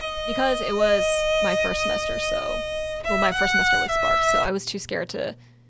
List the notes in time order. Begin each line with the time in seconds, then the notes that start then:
0.00 D#5
3.04 E5
3.31 F#5
3.88 E5